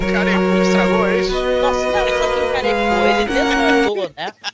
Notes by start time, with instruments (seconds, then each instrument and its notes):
0.00 cello F#3, viola F#4, violin A#4 C#5
1.27 cello B3, violin B4 D#5
1.96 cello A#3
2.61 cello G#3, viola G#4, violin F5
3.26 cello A#3, viola C#4, violin A#4 F#5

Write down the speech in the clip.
em Carecu estragou, é isso? Nossa, não é só que encarecou, ele desmontou, né?